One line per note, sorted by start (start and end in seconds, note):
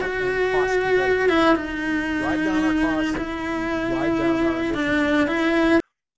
0.00 1.29 F#4
1.29 1.55 E4
1.55 3.14 D#4
3.17 4.74 E4
4.74 5.27 D4
5.27 5.80 E4